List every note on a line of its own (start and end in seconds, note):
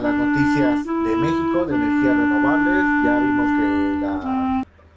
0.00 0.85 D4
0.85 1.68 E4
1.68 4.21 D4
4.21 4.63 C4